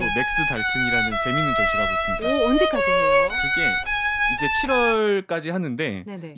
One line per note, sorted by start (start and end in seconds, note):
0.00 0.55 G#5
0.56 1.11 F#5
1.11 2.21 E5
2.21 2.75 D#5
2.75 3.29 C#5
3.29 3.84 F#5
3.86 4.38 G#5
4.38 4.65 A5
4.68 4.96 G#5